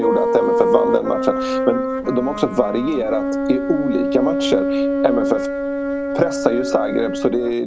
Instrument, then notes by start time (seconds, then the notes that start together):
bassoon
0.00 A#3
1.02 C4
2.03 G#3
3.02 C#4